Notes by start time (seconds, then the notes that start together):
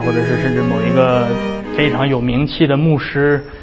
0.00 E3 E4 G#4 G#5
0.26 D#4
0.55 F3 C#4 C#5
0.82 C4
1.07 G3 A#3 A#4 D#5
1.62 G#3 B3 D#4 G#4